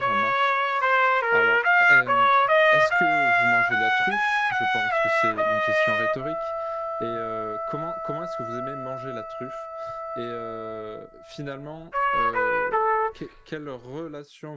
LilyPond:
\new Staff \with { instrumentName = "trumpet" } { \time 4/4 \tempo 4 = 146 cis''2 c''4 ais'4 | f''4 cis''4 dis''4 f''4~ | f''4 fis''4 gis''4 fis''4 | e''4 dis''2 e''4~ |
e''1~ | e''1~ | e''1~ | e''4 cis''4 b'4 a'4 | }